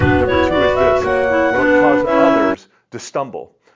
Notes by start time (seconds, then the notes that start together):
0.00 B3 D4 F#4 B4
0.26 E4 C#5
0.49 F#4 B4 D5
0.75 E5
1.03 A#3 C#5 F#5
1.28 E4
1.53 B3 D4 B4
2.05 C#4 E4 E5
2.31 A#4